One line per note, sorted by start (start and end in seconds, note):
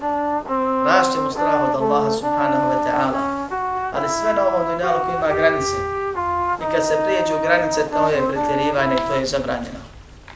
0.00 0.44 D4
0.47 1.35 C4
1.36 1.78 D4
1.78 2.21 A3
2.21 3.08 D4
3.11 3.50 C#4
3.50 3.94 F#4
3.96 4.82 E4
4.82 5.26 F#4
5.29 6.15 G4
6.15 6.59 F4
6.59 7.90 D#4
7.90 8.12 D4
8.12 8.34 C4
8.34 8.78 D4
8.78 9.22 E4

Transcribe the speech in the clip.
Rašće mu strah od Allaha subhanahu wa ta'ala. Ali sve na ovom dunjalu koji ima granice. I kad se prijeđu granice, to je pretjerivanje i to je zabranjeno.